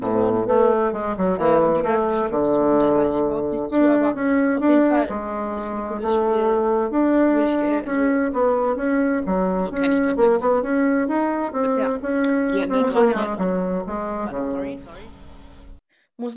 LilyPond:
\new Staff \with { instrumentName = "bassoon" } { \time 4/4 \tempo 4 = 130 a,4 a4 gis8 fis8 e4 | a4 d2. | d'4 cis'4 d'4 gis4~ | gis4 a2 d'4~ |
d'4 cis'4 b4 cis'4 | fis4 cis'4 ais8 b8 cis'4 | dis'4 c'4 cis'4. c'8 | ais8 gis8 fis4 gis4 cis4 | }